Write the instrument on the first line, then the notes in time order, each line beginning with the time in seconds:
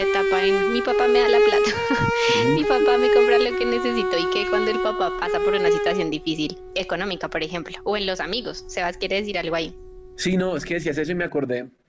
violin
0.00 G4
0.88 G#4
1.72 A#4
2.61 G#4
3.49 F#4
5.23 G#4
6.09 F#4